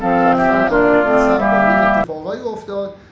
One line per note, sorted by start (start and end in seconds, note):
0.00 0.69 F3
0.00 0.69 C4
0.00 0.34 A4
0.00 0.35 F5
0.36 0.70 G4
0.36 0.70 E5
0.69 1.03 A#3
0.69 1.04 D4
0.69 1.39 F4
0.69 1.37 D5
1.03 1.37 A3
1.03 1.39 C4
1.37 2.04 G3
1.37 2.04 A#3
1.37 2.04 G4
1.37 2.04 E5